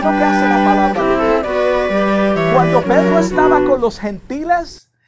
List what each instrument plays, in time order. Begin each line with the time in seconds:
0.00 cello G3, clarinet D4, viola B4, flute G5
0.95 cello C4, clarinet E4, viola G4, flute E5
1.19 viola A4
1.42 cello B3, clarinet F#4, viola B4, flute D5
1.89 cello G3, clarinet G4
2.35 cello E3, viola C#5, flute E5
2.59 viola B4, flute D5
2.81 cello F#3, clarinet C#4, viola A#4, flute C#5
3.06 clarinet D4
3.16 clarinet E4
3.30 cello B2, clarinet D4, viola F#4, flute B4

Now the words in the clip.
lo que hace la palabra de Dios. Cuando Pedro estaba con los gentiles,